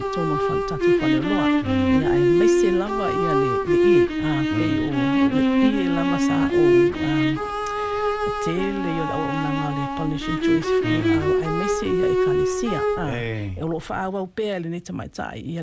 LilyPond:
\new Staff \with { instrumentName = "viola" } { \time 4/4 \tempo 4 = 147 g'2 f'8 dis'8 d'4 | c'4 f'2 g'4~ | g'4 f'4 dis'2 | cis'4 c'4 cis'2 |
f'4 dis'4 gis'2~ | gis'4 cis'2.~ | cis'4 dis'8 e'8 fis'8 dis'8 e'8 fis'8 | gis'4 fis'2 gis'4 | }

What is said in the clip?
tono le fal tatu fale loa. Ia ai mai se lava ia le le ie a pe o le ie lava sa o um tele yo o nanga le Polynesian Choice mm. ai mese ia e kalesia e lo fa wa pe le ni tamai tai ia